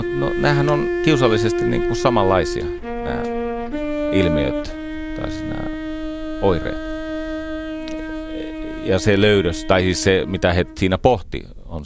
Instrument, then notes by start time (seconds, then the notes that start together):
viola
0.00 F4
2.82 A#3
3.72 D4
4.67 D#4